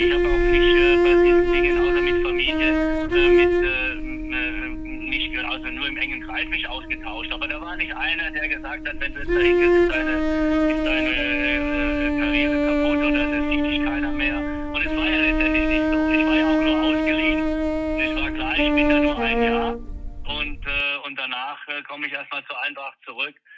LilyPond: \new Staff \with { instrumentName = "viola" } { \time 4/4 \tempo 4 = 97 f'1 | dis'4 f'4 dis'2~ | dis'1~ | dis'2. f'4 |
dis'2 d'2~ | d'1 | dis'1~ | dis'2 d'4 ais4 | }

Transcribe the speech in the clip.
Ich habe auch nicht äh, bei diesen Dingen, außer mit Familie, äh, mit äh, äh, nicht, also nur im engen Kreis mich ausgetauscht. Aber da war nicht einer, der gesagt hat, wenn du jetzt da hingehst, ist deine ist deine äh, Karriere kaputt oder das sieht dich keiner mehr. Und es war ja letztendlich nicht so. Ich war ja auch nur ausgeliehen es war klar, ich bin da nur ein Jahr mhm. und, äh, und danach äh, komme ich erstmal zur Eintracht zurück